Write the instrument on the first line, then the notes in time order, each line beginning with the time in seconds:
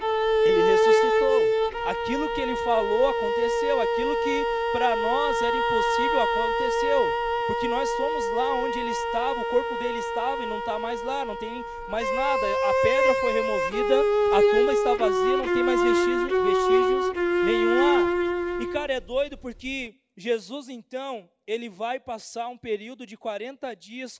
violin
0.00 A4
1.73 A#4
11.99 C5
13.71 G#4
15.00 F#4
15.45 F4
16.29 F#4
17.14 F4